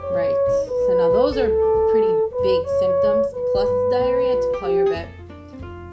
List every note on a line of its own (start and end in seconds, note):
0.00 0.66 C#5
0.67 1.32 B4
1.32 2.31 A4
2.31 2.64 B4
2.64 3.30 C#5
3.32 4.62 B4
4.62 4.95 G4